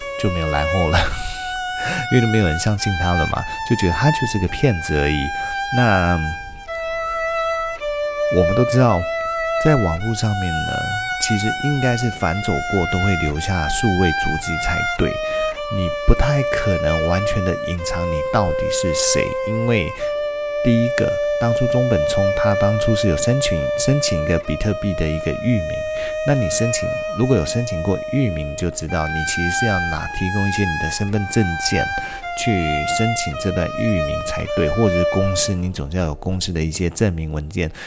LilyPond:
\new Staff \with { instrumentName = "violin" } { \time 4/4 \tempo 4 = 54 cis''4 fis''4. g''8 a''4 | g''2 e''4 d''4 | e''4 fis''2 f''4 | g''4 f''8 dis''8 d''2 |
c''2 d''2~ | d''2 dis''2~ | dis''2 g''4 gis''4 | g''4 f''4 dis''4 d''4 | }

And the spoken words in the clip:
就没有然后了，因为都没有人相信他了嘛，就觉得他就是个骗子而已。那我们都知道，在网络上面呢。其实应该是反走过都会留下数位足迹才对，你不太可能完全的隐藏你到底是谁，因为第一个。当初中本聪他当初是有申请申请一个比特币的一个域名，那你申请如果有申请过域名，就知道你其实是要拿提供一些你的身份证件去申请这段域名才对，或者是公司你总是要有公司的一些证明文件，